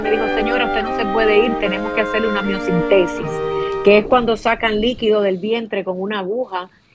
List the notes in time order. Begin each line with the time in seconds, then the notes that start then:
0.00 B3 D4 G4 G5
0.45 F5
0.82 C4 D#4 D#5
1.25 A#3
1.62 G#3 C5 F5
2.43 A#3 D4 A#4
3.22 D#3 G4 D#5